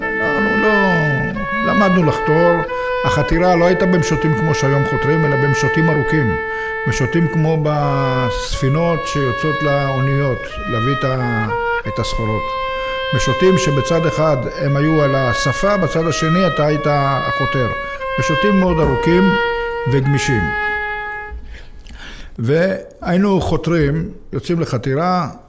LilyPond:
\new Staff \with { instrumentName = "oboe" } { \time 4/4 \tempo 4 = 90 a'2 cis''4 a'4 | b'4 a'2.~ | a'2.~ a'8. b'16~ | b'8. cis''2. dis''16~ |
dis''8. gis'8 ais'8 c''2~ c''16~ | c''2 cis''2 | dis''4 cis''2 c''4 | ais'2 gis'2 | }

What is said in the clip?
אנחנו לא... למדנו לחתור. החתירה לא הייתה במשוטים כמו שהיום חותרים, אלא במשוטים ארוכים. משוטים כמו בספינות שיוצאות לאוניות, להביא את הסחורות. משוטים שבצד אחד הם היו על השפה, בצד השני אתה היית החותר. משוטים מאוד ארוכים וגמישים. והיינו חותרים, יוצאים לחתירה,